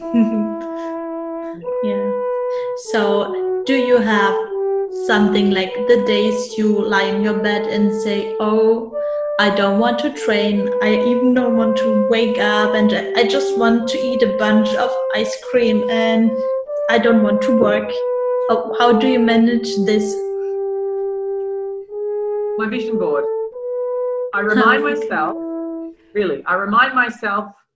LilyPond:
\new Staff \with { instrumentName = "horn" } { \time 4/4 \tempo 4 = 74 e'2 b'4. a'8 | fis'8 b'8 a'8 g'8 fis'4 b'4 | a'2. d''4~ | d''8 a'8 b'4 c''4 b'4 |
g'4 c''2 b'4 | c''8 d''8 c''4 b'4 a'4 | g'2. gis'4 | a'4 b'4 a'4 e'4 | }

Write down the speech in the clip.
yeah. yeah. So, do you have something like the days you lie in your bed and say, Oh, I don't want to train. I even don't want to wake up and I just want to eat a bunch of ice cream and I don't want to work. Oh, how do you manage this? My vision board. I remind myself, really, I remind myself